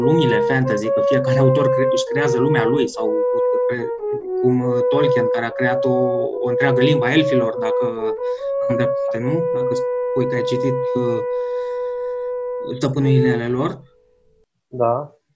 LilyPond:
\new Staff \with { instrumentName = "horn" } { \time 4/4 \tempo 4 = 143 ais'4. c''8 cis''4 c''4~ | c''4 ais'2 b'4~ | b'4 ais'8 gis'8 fis'4 b'4~ | b'4 cis''2 b'4~ |
b'4 cis''4 b'4 a'8 b'8 | cis''2 b'2~ | b'1~ | b'2. a'4 | }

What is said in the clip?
lumile fantasy, că fiecare autor cre- își creează lumea lui, sau cum Tolkien, care a creat o, o întreagă limba elfilor, dacă am dreptate, nu? Dacă spui că ai citit uh, stăpânirile lor. Da.